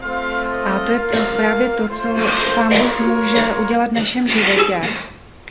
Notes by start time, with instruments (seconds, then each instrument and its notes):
0.00 cello A3, trombone C4, oboe F4 F5
0.51 oboe D#5
0.96 cello A#3, trombone A#3, oboe F5
1.87 cello A3, trombone F4, oboe C5
2.81 cello A#3, oboe A#4 C#5